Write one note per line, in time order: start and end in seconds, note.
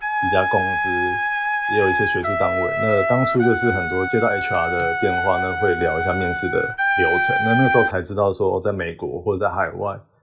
0.00 2.23 G#5
2.23 3.37 E5
3.38 6.77 F#5
6.77 7.90 G5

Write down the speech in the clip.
几家公司。也有一些学术单位，那当初就是很多接到 HR 的电话，那会聊一下面试的流程。那那时候才知道说，在美国或者在海外，